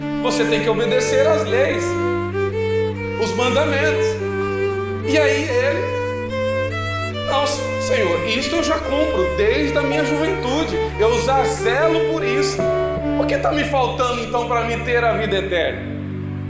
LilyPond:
\new Staff \with { instrumentName = "violin" } { \time 4/4 \tempo 4 = 143 d'2 a'4. g'8 | f'4. g'8 a'4 ais'4~ | ais'4 a'4 g'2 | a'4 b'2 c''4 |
e''4 d''4 c''2 | d''4 c''4. ais'4.~ | ais'4. a'8 ais'4 a'8 g'8 | a'4 g'4 fis'4 d'4 | }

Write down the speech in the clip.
Você tem que obedecer às leis, os mandamentos. E aí ele não, Senhor, isso eu já compro desde a minha juventude. Eu já zelo por isso. O que está me faltando então para me ter a vida eterna?